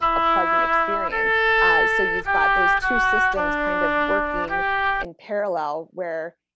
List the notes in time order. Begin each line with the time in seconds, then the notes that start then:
0.00 E4
1.10 A4
2.25 G4
2.81 F#4
3.35 D4
4.48 G4